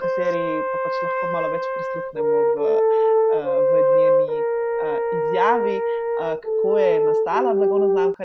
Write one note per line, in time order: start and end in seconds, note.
0.00 2.14 C5
2.15 2.57 A#4
2.57 3.43 A4
3.44 4.28 C5
4.28 6.42 A#4
6.44 7.29 A4
7.31 8.14 G4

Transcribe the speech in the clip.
kateri pa pač lahko malo več prisluhnemo v, uh, v njeni izjavi, kako je nastala blagovna znamka